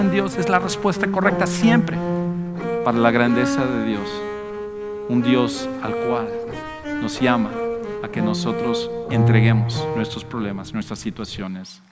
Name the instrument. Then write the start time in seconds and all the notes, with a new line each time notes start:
double bass
0.00 C4
0.32 A#3
0.64 G#3
0.93 G3
1.28 F3
1.61 E3
1.93 F3
2.61 A#3
2.92 C4
3.27 C#4
3.90 G#3
5.21 C#4
5.54 C4
5.84 A#3
6.53 D#4
6.83 D4
7.19 C4
7.50 A#3
7.83 G#3
8.16 F3
8.47 A#3
9.10 A#2
9.75 D#3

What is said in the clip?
en Dios es la respuesta correcta siempre para la grandeza de Dios. Un Dios al cual nos llama a que nosotros entreguemos nuestros problemas, nuestras situaciones